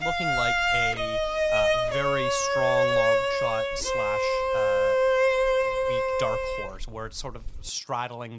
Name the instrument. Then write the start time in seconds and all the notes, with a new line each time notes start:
violin
0.00 F5
0.96 D#5
1.91 C#5
3.84 C5